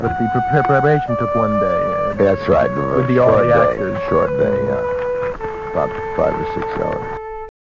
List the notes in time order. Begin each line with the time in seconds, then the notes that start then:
0.00 F#5
1.07 D5
2.15 C#5
3.20 D5
3.76 C#5
4.26 B4
5.39 A4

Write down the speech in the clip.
but the pre- preparation took one day. Uh, That's right. With the, all the actors. Short day, yeah. About five or six hours.